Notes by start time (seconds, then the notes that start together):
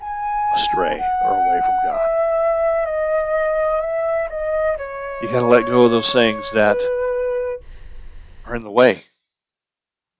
0.00 G#5
0.95 F#5
1.91 E5
2.85 D#5
3.80 E5
4.29 D#5
4.77 C#5
6.65 B4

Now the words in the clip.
astray or away from God. You got to let go of those things that are in the way.